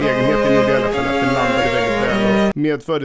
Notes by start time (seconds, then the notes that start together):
0.00 G#3 G#4 C5 D#5
0.91 C#4 C#5 F5
1.38 C4
1.61 A#3 A#4
1.86 G#3
2.07 G3 D#5